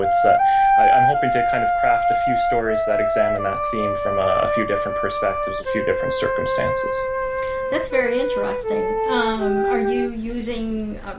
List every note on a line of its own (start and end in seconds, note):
0.00 0.38 F5
0.38 1.12 G5
1.12 2.62 F5
2.64 3.38 E5
3.38 5.62 D5
5.65 7.89 C5
7.89 8.62 B4
8.62 9.37 A4
9.37 10.12 G4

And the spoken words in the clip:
it's uh, I, I'm hoping to kind of craft a few stories that examine that theme from a, a few different perspectives, a few different circumstances. that's very interesting. Um, are you using uh,